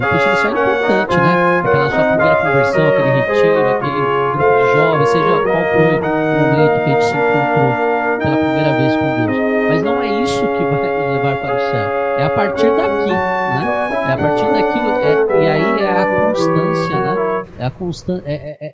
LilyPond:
<<
  \new Staff \with { instrumentName = "trumpet" } { \time 4/4 \tempo 4 = 110 f''4 fis''4 gis''4 fis''4 | f''4 dis''2 cis''4 | f''4 cis''4 dis''4 fis''4 | f''2. g''4~ |
g''4 dis''4 f''2~ | f''2. fis''4 | a''4 gis''4 fis''2 | e''4 d''4 cis''2 | }
  \new Staff \with { instrumentName = "horn" } { \time 4/4 cis''2 c''4 cis''8 dis''8~ | dis''8 cis''4. c''4 gis'4 | c''4 ais'2.~ | ais'1~ |
ais'4 gis'2.~ | gis'4 cis''2.~ | cis''4 d''8 e''8 a'4 b'8. a'16 | gis'16 b'16 ais'8 b'2 ais'4 | }
  \new Staff \with { instrumentName = "trombone" } { \time 4/4 gis'4 cis'8 dis'8 f'4. dis'8 | f'8 gis'8 ais'8 dis'8 gis'8 fis'8 f'4~ | f'2 ais4 dis'4~ | dis'4 d'2 dis'4~ |
dis'2 cis'2~ | cis'4 gis'2 cis'4 | fis'4. e'8 d'4. cis'8 | b8 cis'8 d'4 g'4 fis'8 e'8 | }
  \new Staff \with { instrumentName = "tuba" } { \time 4/4 cis'4 ais4 f4 ais8 c'8 | cis'4 fis4 gis4 cis4 | a4 ais8 gis8 fis8 f8 dis4 | ais2. dis'4~ |
dis'4 c'4 cis'2~ | cis'2. a8 gis8 | fis4 b8 cis'8 d'8 cis'8 b8 a8 | g4. fis8 e4 fis4 | }
>>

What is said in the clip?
impulso inicial é importante, né? Aquela sua primeira conversão, aquele retiro, aquele grupo de jovens, seja qual foi o momento que a gente se encontrou pela primeira vez com Deus. Mas não é isso que vai nos levar para o céu. É a partir daqui, né? É a partir Exato. daqui, é, e aí é a constância, né? É a constan é,